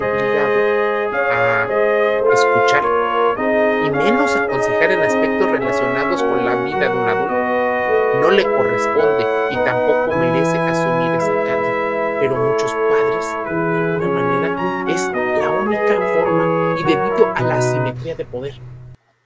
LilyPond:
<<
  \new Staff \with { instrumentName = "trumpet" } { \time 4/4 \tempo 4 = 107 dis''2 f''4 dis''4 | f''4 cis''4 dis''4 f''4 | dis''2 e''4 fis''4~ | fis''4 dis''2 e''4 |
fis''2 gis''2 | e''2 cis''2 | b'4 cis''4 ais''8 fis''8 dis''8 cis''8 | dis''8 e''8 cis''2 b'4 | }
  \new Staff \with { instrumentName = "horn" } { \time 4/4 c''2 cis''4 c''4~ | c''4 ais'4 gis'2~ | gis'2. fis'4 | ais'4 b'2. |
cis''4 b'2.~ | b'2 a'2 | gis'2 fis'2 | b'2 ais'4 fis'4 | }
  \new Staff \with { instrumentName = "trombone" } { \time 4/4 gis'1 | f'2 dis'4 cis'4 | dis'2 cis'2 | fis'2. e'4~ |
e'4 dis'4 e'2~ | e'1~ | e'4 cis'2 dis'4 | gis'2 fis'8 e'8 dis'4 | }
  \new Staff \with { instrumentName = "tuba" } { \time 4/4 gis2 cis'4 gis4 | a4 ais4 c'4 cis'4~ | cis'4 c'4 cis'4 ais4 | fis4 b4 a4 gis4 |
a4 b4 e2 | gis2 a2 | e4 f4 fis4 b8 ais8 | gis8 fis8 e4 fis4 b,4 | }
>>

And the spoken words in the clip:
obligado a escuchar y menos aconsejar en aspectos relacionados con la vida de un adulto no le corresponde y tampoco merece asumir esa carga. Pero muchos padres, de alguna manera, es la única forma y debido a la asimetría de poder.